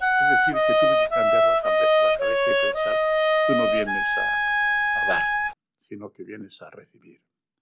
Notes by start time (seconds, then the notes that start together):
0.00 F#5
0.53 D#5
1.09 E5
1.62 D#5
2.18 C#5
2.74 D#5
3.85 G#5